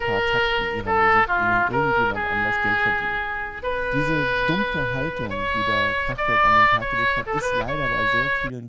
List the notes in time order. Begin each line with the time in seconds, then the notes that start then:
0.00 A#4
0.86 A4
1.27 F4
1.72 A#4
2.14 G#4
3.62 B4
5.29 C#5
6.17 D5
6.80 C#5
7.26 A4
7.41 B4
7.67 C#5